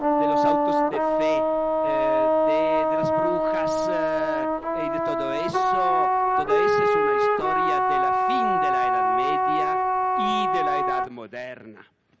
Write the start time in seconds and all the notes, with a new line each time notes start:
0.00 D4
0.93 D#4
4.61 E4
5.53 F#4
6.47 G#4
7.41 F#4